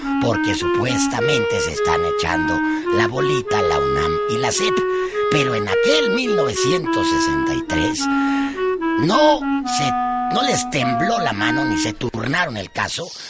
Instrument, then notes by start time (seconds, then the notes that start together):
clarinet
0.00 C#4
0.29 D#4
0.59 F4
0.85 C#4
1.16 A#4
1.73 G#4
2.27 D#4
2.82 F4
3.13 F#4
3.44 G#4
4.53 F#4
5.10 G#4
5.68 A#4
6.22 G#4
6.52 F#4
6.82 E4
7.65 D#4
7.96 C#4
8.53 F#4
8.78 E4
9.08 D#4
9.37 C#4
9.62 B3
10.77 A#3
11.36 D#4